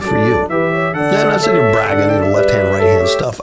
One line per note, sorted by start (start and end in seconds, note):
0.00 0.48 F#3
0.00 0.50 D4
0.00 0.50 A4
0.00 0.46 D5
0.48 0.93 E3
0.48 0.93 G4
0.48 0.71 B4
0.48 0.93 E5
0.71 0.94 C#5
0.93 1.37 D3
0.93 2.32 A4
0.93 1.39 D5
0.93 1.40 F#5
1.37 1.83 A3
1.37 1.85 C#5
1.37 1.87 E5
1.87 2.34 D4
1.87 2.79 D5
1.87 2.09 F#5
2.09 2.20 G5
2.21 3.24 E5
2.34 2.79 G3
2.34 2.78 B4
2.78 3.24 A3
2.78 3.01 A4
2.78 3.24 C#5
3.02 3.24 G4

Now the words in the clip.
for you. And I'm not saying you're bragging, you know, left hand, right hand stuff.